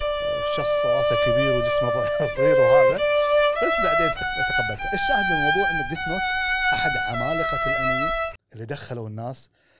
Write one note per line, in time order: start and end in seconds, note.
0.00 2.35 D5
2.36 2.95 C5
2.98 3.55 D5
3.55 4.15 E5
4.16 4.75 F#5
4.78 5.95 G5
5.95 7.13 F#5
7.13 8.32 E5